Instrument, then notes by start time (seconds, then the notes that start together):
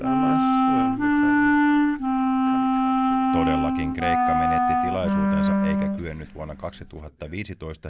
clarinet
0.00 C4
0.97 D4
1.99 C4
3.97 B3
4.99 G3